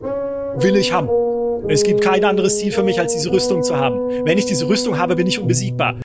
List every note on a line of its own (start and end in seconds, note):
0.02 0.56 C#4
0.56 1.07 B3
1.07 1.61 A#3
1.63 2.71 G#3
2.71 3.26 A#3
3.29 5.44 B3
5.44 5.98 B2